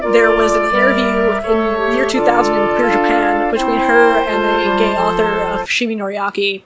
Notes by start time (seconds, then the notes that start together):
0.00 A#3 F4 D5
0.39 A3
0.71 G3 A#4 E5
1.42 A3 A4 C#5
1.77 G4
2.12 D3 F4 A4 D5
2.82 D4 F5
3.54 C4 E4 C5 G5
3.90 A#3
4.25 A3 F4 A5
4.63 G3
4.94 F3 A4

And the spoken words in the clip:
There was an interview in year 2000 in Queer Japan between her and a gay author of Fushimi Noriaki.